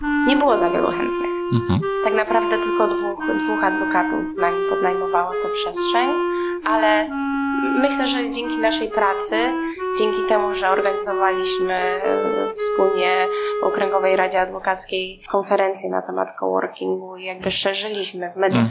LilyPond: \new Staff \with { instrumentName = "clarinet" } { \time 4/4 \tempo 4 = 134 d'4 f'2. | g'4 f'2 dis'4~ | dis'4.~ dis'16 g'2 gis'16~ | gis'8. f'2 dis'4 cis'16~ |
cis'2~ cis'8. dis'4 gis'16~ | gis'8. e'4 fis'2 gis'16~ | gis'8. fis'4. gis'8 a'4~ a'16 | gis'1 | }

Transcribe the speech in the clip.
nie było za wielu chętnych. Mhm. Tak naprawdę tylko dwóch, dwóch adwokatów z nami podnajmowało tę przestrzeń, ale myślę, że dzięki naszej pracy, dzięki temu, że organizowaliśmy wspólnie w Okręgowej Radzie Adwokackiej konferencje na temat coworkingu i jakby szerzyliśmy w mediach Mhm.